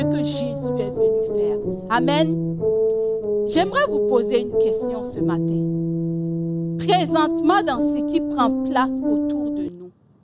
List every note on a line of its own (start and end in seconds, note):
0.00 0.31 D4
0.31 0.62 C#4
0.62 0.94 B3
0.95 1.28 A3
1.28 1.60 G#3
1.64 1.94 F#3
1.94 2.58 E3
2.60 3.21 A3
3.21 3.53 G#3
3.54 3.85 F#3
3.85 4.49 G#3
4.52 4.80 A3
4.80 5.12 B3
5.16 7.07 E3
7.07 7.72 E4
7.75 8.38 D4
8.38 9.01 C4
9.01 9.66 D4